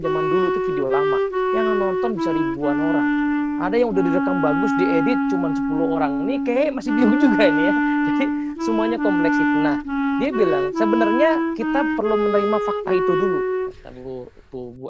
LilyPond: \new Staff \with { instrumentName = "clarinet" } { \time 4/4 \tempo 4 = 140 fis'2 g'4 fis'4~ | fis'4 e'4 d'2~ | d'4 cis'2.~ | cis'1 |
d'1 | e'4 d'2 cis'4 | fis'4 e'2 dis'4 | gis'2 fis'2 | }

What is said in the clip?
zaman dulu itu video lama. Yang nonton bisa ribuan orang. Ada yang udah direkam bagus, diedit cuma 10 orang. Ini kayak masih bingung juga ini ya. Jadi semuanya kompleks itu. Nah, dia bilang sebenarnya kita perlu menerima fakta itu dulu kata Bu Bu, Bu